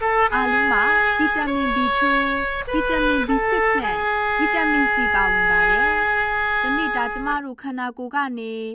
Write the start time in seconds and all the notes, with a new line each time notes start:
0.00 A4
0.30 G#4
1.45 C#5
2.67 B4
3.27 A4
3.82 G#4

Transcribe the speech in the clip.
အာလူမှာ ဗီတာမင် B2 ဗီတာမင် B6 နဲ့ ဗီတာမင် C ပါဝင်ပါတယ်။ တနေ့တာကျမတို့ခန္ဓာကိုယ်ကနေ